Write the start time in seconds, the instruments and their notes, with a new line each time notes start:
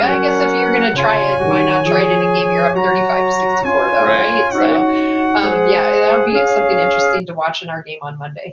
0.00 tuba F#3, trombone C#4
0.07 horn A#4, trumpet F#5
0.93 tuba C#3, trombone F4, horn C#5, trumpet G#5
1.39 tuba D#3, trombone F#4
1.84 tuba F3, trombone G#4
2.74 tuba F#3, trombone F#4, trumpet A#5
3.63 tuba C#4, trombone F4, trumpet G#5
4.51 tuba D#4, trombone F#4, trumpet F#5
5.41 tuba G#3, trombone G#4, horn C5
6.31 tuba C#4, horn C#5, trumpet F5